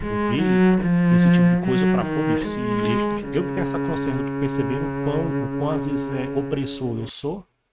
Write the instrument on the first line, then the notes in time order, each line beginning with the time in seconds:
cello
0.02 G#3
0.38 F#3
0.83 F3
1.64 F#3
2.00 D#3
2.43 G#3
3.22 C#3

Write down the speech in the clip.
Por ver esse tipo de coisa para pô, bicho, se eu, eu que tenho essa consciência, eu tô percebendo o quão, o quão às vezes é opressor eu sou,